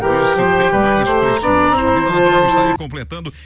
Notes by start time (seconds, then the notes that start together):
0.00 E3 G4 A#4 G5
0.34 F3 C5
0.71 G3 B4
1.05 A3 C5
1.23 A#5
1.40 B3 D4 D5
1.70 C4
1.76 E4 C5
2.06 F3 F4 A5
2.45 E4